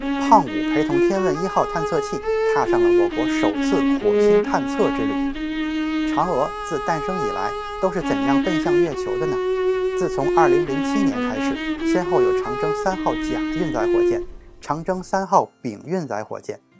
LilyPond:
\new Staff \with { instrumentName = "viola" } { \time 4/4 \tempo 4 = 135 cis'4 dis'4 f'8 fis'8 gis'4~ | gis'4 a'4 f'4 dis'4 | cis'4 gis4 cis'2 | dis'2 gis'2~ |
gis'2 cis'4 dis'8 f'8 | fis'2. f'4 | cis'4 b8 cis'8 dis'8 e'8 fis'4 | gis'4 dis'2 f'4 | }